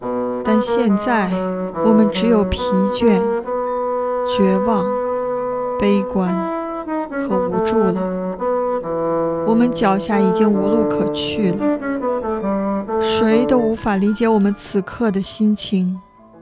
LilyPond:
\new Staff \with { instrumentName = "bassoon" } { \time 4/4 \tempo 4 = 140 b,4 b8 ais8 gis4 fis4 | e4 fis4 b4 ais4 | b1~ | b2~ b8 e'4. |
dis'8 cis'8 b8 a4 fis4 b8~ | b8 e2. a8~ | a8 d2~ d8 d'8 cis'8 | b8 a8 g4 a4 d4 | }